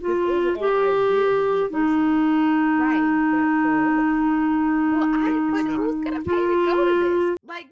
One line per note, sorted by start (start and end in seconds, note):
0.00 0.57 F4
0.59 1.70 G4
1.70 6.23 D#4
6.25 7.37 F4